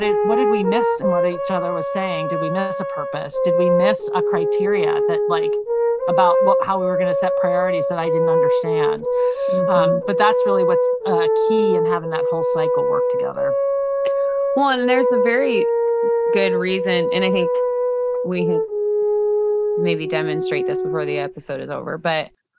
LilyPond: \new Staff \with { instrumentName = "horn" } { \time 4/4 \tempo 4 = 90 gis'4 ais'8 c''8 cis''2~ | cis''4 c''4 gis'2~ | gis'8 ais'8 c''4 cis''2 | b'4 a'8 b'8 cis''4 b'4~ |
b'8 a'4. b'2 | cis''2 b'4 ais'4~ | ais'4 b'2~ b'8 a'8 | gis'2 fis'2 | }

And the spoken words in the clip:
did what did we miss in what each other was saying? Did we miss a purpose? Did we miss a criteria that like about what how we were going to set priorities that I didn't understand. Mm-hmm. Um, but that's really what's uh, key in having that whole cycle work together. Well, and there's a very good reason, and I think we can maybe demonstrate this before the episode is over, but